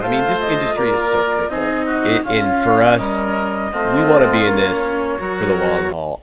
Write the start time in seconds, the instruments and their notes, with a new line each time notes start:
0.00 bassoon A3, cello F4, oboe C5, flute F5
0.39 flute D#5
0.75 bassoon A#3, oboe A#4, flute D5
1.48 bassoon C4, cello D#4, oboe G#4, flute D#5
1.85 oboe F#4
2.22 cello C#4, bassoon C#4, oboe F4, flute F5
2.96 bassoon G3, oboe A#4, flute D#5
3.71 bassoon A3, cello C4, oboe F4
4.44 bassoon A#3, cello C#4, flute C#5
5.19 bassoon F#3, cello F#4, oboe A#4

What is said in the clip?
I mean, this industry is so fickle. It, and for us we want to be in this for the long haul.